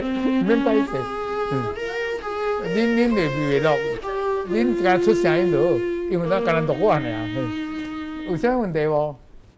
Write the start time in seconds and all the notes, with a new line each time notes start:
0.00 C4
0.44 C#4
0.86 G#4
1.76 A#4
2.21 G#4
2.64 A#4
3.10 C5
3.52 A#4
4.02 G4
4.46 F4
6.23 A#3
6.71 D#4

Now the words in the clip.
毋 免拍摄。嗯。我不会录进来。恁恁会不会录？恁只个出声音就好。因为咱干咱独我尔，有啥问题无？